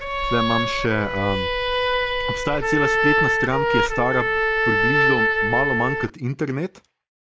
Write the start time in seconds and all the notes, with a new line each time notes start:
0.00 C#5
0.89 B4
2.60 A4
3.51 A#4
3.89 A4